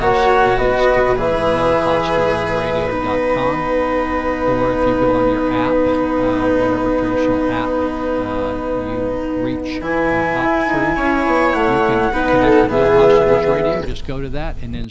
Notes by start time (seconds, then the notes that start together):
0.00 A#3 F#4 C#5 F#5
0.56 B3 B4 D#5
1.16 E3 G#4 E5
2.89 B3 D#4 F#5
9.81 E3 E4 G#5
10.37 E4
10.66 D#4
10.96 C#4 C#5
11.26 B3
11.53 A3 F#5
12.12 B3 D#4 B4
12.41 A4
12.67 E3 B3 G#4 E5